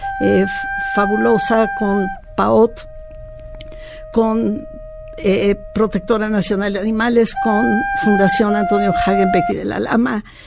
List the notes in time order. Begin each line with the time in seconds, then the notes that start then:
0.00 G5
2.16 D#5
7.33 G5
8.47 F5